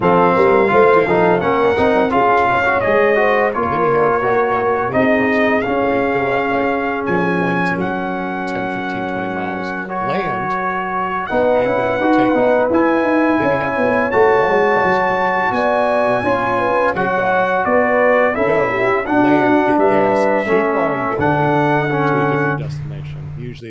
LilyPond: <<
  \new Staff \with { instrumentName = "trumpet" } { \time 4/4 \tempo 4 = 85 f''2 fis''4 f''4 | dis''4 cis''2 dis''4 | f''2 gis''4 fis''4~ | fis''2 cis''2 |
fis''2 gis''2 | a''2 gis''2 | fis''4 d''4 e''4 fis''4 | e''2 fis''2 | }
  \new Staff \with { instrumentName = "horn" } { \time 4/4 a'8 ais'8 c''8 a'8 ais'4 gis'8 cis''8~ | cis''8 c''8 ais'2 gis'4~ | gis'2. ais'4~ | ais'1 |
b'2. cis''4~ | cis''2 d''4 cis''8 b'8 | cis''4 b'4 a'8 g'8 fis'4 | b'4 a'2. | }
  \new Staff \with { instrumentName = "trombone" } { \time 4/4 c'4 f'8 dis'8 cis'8 dis'8 f'8. fis'16 | gis'8 fis'8 f'4 fis'4 dis'4 | cis'1~ | cis'2 fis'2 |
dis'8 e'8 fis'8 dis'8 e'2 | fis'2. f'4 | fis'2 e'4 d'4~ | d'4 cis'4 d'4 cis'4 | }
  \new Staff \with { instrumentName = "tuba" } { \time 4/4 f8 g8 a8 f8 ais8 c'8 cis'4 | gis4 ais2 c'4 | cis'2 f4 fis4~ | fis1 |
b8 cis'8 dis'8 b8 e'8 dis'8 cis'8 b8 | a8 gis8 fis4 b4 cis'4 | fis4 b4 cis'4 d'4 | g4 a4 d2 | }
>>